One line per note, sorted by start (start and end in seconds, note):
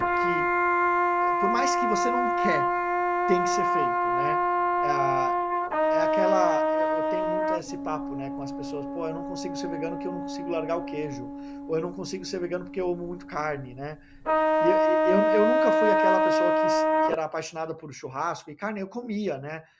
0.00 5.71 F4
5.71 7.61 D#4
7.61 14.26 C#4
14.26 17.12 D#4